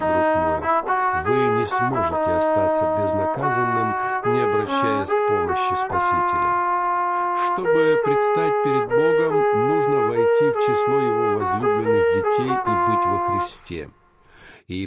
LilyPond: \new Staff \with { instrumentName = "trombone" } { \time 4/4 \tempo 4 = 142 dis'4. e'8 fis'4 gis'4 | fis'8 e'8 dis'2. | fis'2 gis'4 cis'4 | gis'4 fis'4 f'2~ |
f'2 ais'4 gis'4~ | gis'4 ais'4 gis'2 | ais'4 gis'2 fis'8 gis'8 | ais'4 gis'8 fis'8 f'2 | }